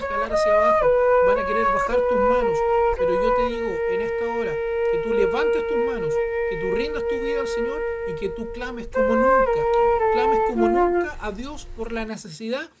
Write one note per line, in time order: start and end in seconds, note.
0.00 0.27 C#5
0.29 0.82 D#5
0.82 1.35 B4
1.35 1.89 C#5
1.91 2.41 B4
2.41 2.95 A#4
2.97 3.49 B4
3.49 8.89 A#4
8.94 9.46 C5
9.46 9.99 A#4
9.99 10.53 A4
10.55 11.09 F4